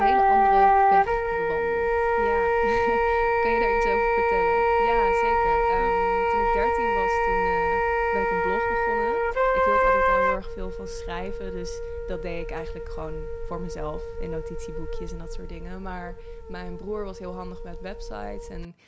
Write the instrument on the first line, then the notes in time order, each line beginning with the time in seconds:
flute
0.00 G4
1.05 A#4
9.34 C5
10.36 A#4